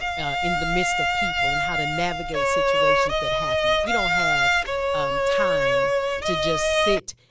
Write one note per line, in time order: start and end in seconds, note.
0.00 2.33 F5
2.33 3.09 C#5
3.09 3.86 D#5
3.86 4.64 F5
4.65 6.21 C#5
6.21 6.99 D#5